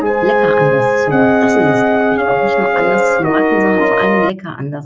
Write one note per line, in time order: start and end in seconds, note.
0.00 1.07 G#3
0.00 3.21 G#4
0.00 1.10 C5
0.00 1.10 G#5
1.10 2.16 C4
1.10 2.17 D#5
1.10 2.17 F#5
2.16 3.23 C#4
2.16 2.71 C#5
2.16 3.24 F5
2.72 3.23 C5
3.21 3.78 D#4
3.21 3.75 F#4
3.21 4.30 A#4
3.21 4.30 D#5
3.78 4.30 C#4
3.78 4.30 F4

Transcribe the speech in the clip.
lecker anders zu machen. Das ist es, glaube ich, auch. Nicht nur anders zu machen, sondern vor allem lecker anders.